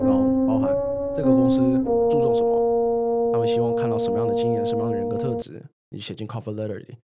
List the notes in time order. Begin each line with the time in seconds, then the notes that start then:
0.00 C4
0.61 C#4
1.22 C4
1.85 A#3